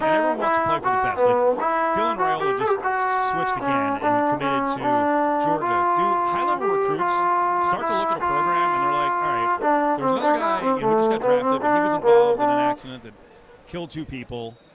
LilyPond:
\new Staff \with { instrumentName = "trombone" } { \time 4/4 \tempo 4 = 150 dis'4 e'4 fis'4 b4 | e'4. fis'8 g'8 a'16 g'16 fis'4~ | fis'4 cis'4 d'4 cis'4 | d'2 f'2~ |
f'8 g'4 f'2 e'8~ | e'8 f'2.~ f'8 | d'4 c'8 d'8 e'8 c'8 a4 | b8 c'8 d'4 ais4 d'4 | }